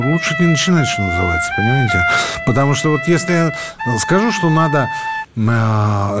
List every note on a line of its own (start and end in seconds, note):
0.00 0.75 E5
0.76 1.50 F5
1.50 1.88 G5
1.88 2.23 F5
2.23 3.73 E5
3.78 5.25 A5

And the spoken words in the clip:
лучше не начинать, что называется, понимаете? Потому что вот если я скажу, что надо э,